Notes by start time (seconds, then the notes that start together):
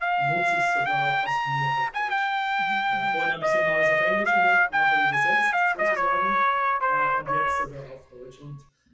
0.00 F5
0.85 G5
1.26 A#5
1.93 G#5
2.10 G5
3.41 D#5
4.25 F5
4.72 G5
5.12 G#5
5.53 F5
5.78 D#5
5.96 C#5
6.80 C5
7.26 C#5